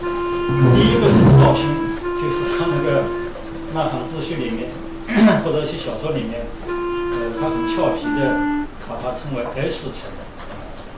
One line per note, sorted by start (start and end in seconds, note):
0.00 1.32 F4
1.32 1.98 E4
2.00 3.32 F4
3.32 6.65 E4
6.65 7.32 F4
7.33 8.00 E4
8.00 8.66 D4